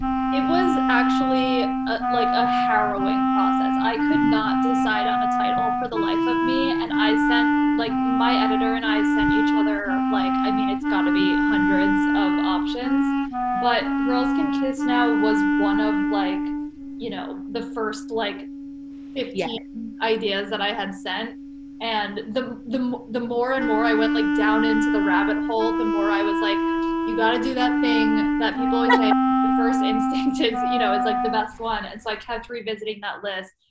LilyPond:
\new Staff \with { instrumentName = "clarinet" } { \time 4/4 \tempo 4 = 61 c'2 b4 c'4 | d'8 c'8 b4 e'4 d'4 | c'4 d'4 c'4 d'4~ | d'4 cis'8 b8 cis'4 d'4~ |
d'4 cis'2.~ | cis'1 | d'2 e'2 | d'4 c'2 b4 | }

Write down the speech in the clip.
it was actually a, like a harrowing process. I could not decide on a title for the life of me, and I sent like my editor and I sent each other like I mean it's got to be hundreds of options, but Girls Can Kiss Now was one of like you know the first like 15 Yeah. ideas that I had sent. And the, the the more and more I went like down into the rabbit hole, the more I was like, you got to do that thing that people always say the first instinct is you know is like the best one and so i kept revisiting that list